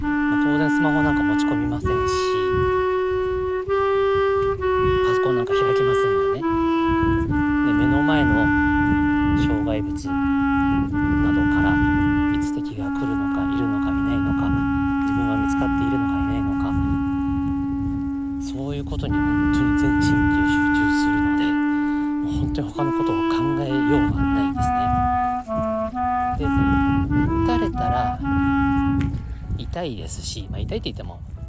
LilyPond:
\new Staff \with { instrumentName = "clarinet" } { \time 4/4 \tempo 4 = 66 d'2 fis'2 | g'4 fis'4 g'4 e'4 | d'2. cis'4 | d'2 cis'2~ |
cis'1~ | cis'4 d'2.~ | d'4 e'4 d'8 cis'8 b4 | a8 b8 cis'8. d'16 e'8 b8 cis'4 | }